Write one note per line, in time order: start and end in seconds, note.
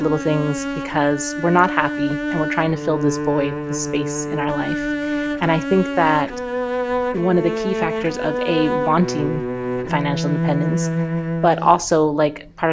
0.00 0.90 C#4
0.90 2.69 D4
2.69 4.49 D3
4.50 5.39 D4
5.39 6.28 C#4
6.29 7.15 B3
7.15 8.05 A3
8.06 8.95 B3
8.95 9.84 B2
9.88 11.67 E3